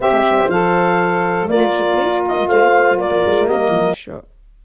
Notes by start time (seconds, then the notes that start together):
0.00 C4 G4 C5 E5
0.48 F3 A4 F5
1.48 A#3 F4 A#4 D5
2.27 D#5
2.47 A3 C5 F5
2.97 A#3 A#4 D5
3.25 G#3
3.46 G3 A#3 D#5
3.70 F3